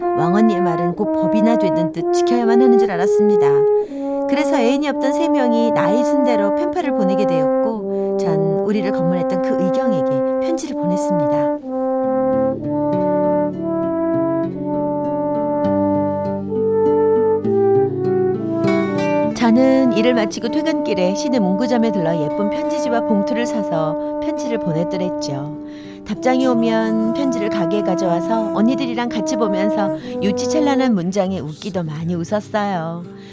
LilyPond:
\new Staff \with { instrumentName = "horn" } { \time 4/4 \tempo 4 = 62 f'4 dis'4 f'8 g'8 gis'4 | cis'4 d'2 c'4 | g4 c'2 d'4 | c'4 d'4 e'4 d'4~ |
d'4 a'4 g'8 fis'8 e'8 d'8 | e'4 d'2.~ | d'2. e'4~ | e'2 dis'4 b4 | }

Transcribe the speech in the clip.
왕언니의 말은 곧 법이나 되는 듯 지켜야만 하는 줄 알았습니다. 그래서 애인이 없던 세 명이 나이 순대로 펜팔을 보내게 되었고 전 우리를 검문했던 그 의경에게 편지를 보냈습니다. 저는 일을 마치고 퇴근길에 시내 문구점에 들러 예쁜 편지지와 봉투를 사서 편지를 보냈더랬죠. 답장이 오면 편지를 가게에 가져와서 언니들이랑 같이 보면서 유치찬란한 문장에 웃기도 많이 웃었어요.